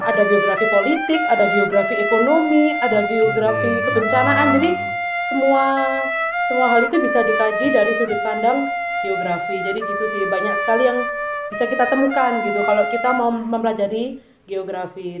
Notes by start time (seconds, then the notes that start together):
0.00 D5
0.57 E5
0.82 F5
0.95 G5
1.12 F5
1.71 E5
2.28 F5
3.46 D5
4.01 E5
4.58 F5
5.76 E5
6.32 F5
6.93 D5
7.49 D#5
8.08 F5
9.79 D5
11.51 D#5
12.10 F5